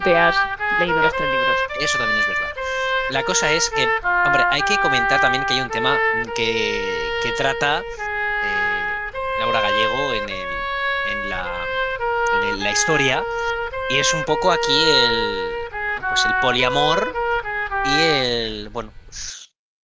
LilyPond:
\new Staff \with { instrumentName = "oboe" } { \time 4/4 \tempo 4 = 105 g'4 gis'8 ais'8 c''4 d''4~ | d''8 c''4 ais'4 a'8 f'4 | g'2 a'4 ais'4~ | ais'2 gis'2 |
c''2 cis''2 | c''4 ais'4 gis'4 ais'4 | c''4 ais'2~ ais'8 gis'8 | fis'4 b'4 ais'8 gis'8 g'4 | }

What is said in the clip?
te has leído Ya, los 3 libros. eso también es verdad. La cosa es que, hombre, hay que comentar también que hay un tema, mm, que que trata, eh, Laura Gallego en el en la en el la historia, y es un poco aquí el, bueno, pues el poliamor y el, bueno, pues,